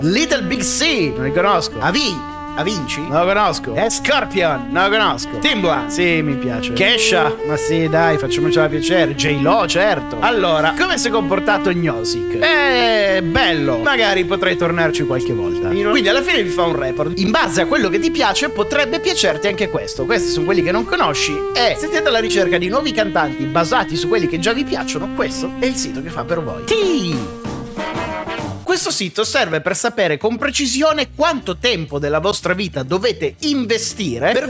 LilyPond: \new Staff \with { instrumentName = "viola" } { \time 4/4 \tempo 4 = 69 b4 a4 d'2 | cis'2 d'4 b4 | a8 a'8 g'8 f'8 e'8 cis'8 d'4~ | d'8 cis'8 d'8 f'4. e'4 |
f'1 | e'4 a'2 f'4 | g'4 gis'8 f'8 dis'4. f'8 | c'2 ais2 | }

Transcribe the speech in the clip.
Little Big C, non li conosco. Avi, Avinci? Non lo conosco. E Scorpion? Non lo conosco. Timbaland? Sì, mi piace. Kesha? Ma sì, dai, facciamocela piacere. J-Lo, certo. Allora, come si è comportato Gnosic? Eh, bello. Magari potrei tornarci qualche volta. Quindi alla fine vi fa un report. In base a quello che ti piace, potrebbe piacerti anche questo. Questi sono quelli che non conosci. E se siete alla ricerca di nuovi cantanti basati su quelli che già vi piacciono, questo è il sito che fa per voi. Sì! Questo sito serve per sapere con precisione quanto tempo della vostra vita dovete investire per